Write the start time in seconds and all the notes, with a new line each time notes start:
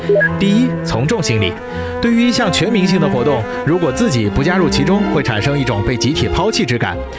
0.00 E3
1.04 A3
1.58 B3
2.14 C4
2.64 G3
3.17 A3
3.40 B3
3.68 C4
4.25 G3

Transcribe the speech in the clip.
第一，从众心理。对于一项全民性的活动，如果自己不加入其中，会产生一种被集体抛弃之感；